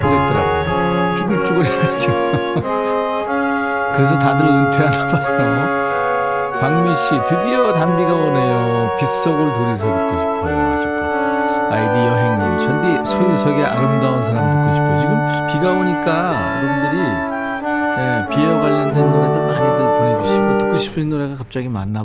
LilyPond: <<
  \new Staff \with { instrumentName = "clarinet" } { \time 4/4 \tempo 4 = 92 cis''2 ais'8 c''8 cis''4 | dis''4 f''2.~ | f''2 fis''8 f''8 dis''4 | cis''2. e''4 |
fis''2 g''4 fis''4 | e''2 fis''2~ | fis''4 a''4. g''8 fis''4 | e''4 d''2 ais'4 | }
  \new Staff \with { instrumentName = "saxophone" } { \time 4/4 gis'4 cis'4 fis'4 f'4 | gis'1 | cis''2.~ cis''8 b'8~ | b'4 ais'2 a'4~ |
a'2 b'4 fis'4 | b'4 a'2.~ | a'1~ | a'8 g'8 fis'4 a'4 g'4 | }
  \new Staff \with { instrumentName = "trombone" } { \time 4/4 f'8 fis'8 gis'4 cis'2 | c'4 cis'2. | gis'2 fis'2~ | fis'2. e'4 |
d'1~ | d'4 cis'4 d'2~ | d'4 e'8 d'8 e'4 d'4 | cis'4 a4 d'2 | }
  \new Staff \with { instrumentName = "double bass" } { \time 4/4 cis8 dis8 f4 fis8 gis8 ais4 | gis4 cis'4 cis2 | cis'4 b4 ais4 b4 | fis2. cis'4 |
d'4 cis'4 b4 a4 | g4 a4 d2 | d'4 cis'2 d'4 | a4 d4 fis4 g4 | }
>>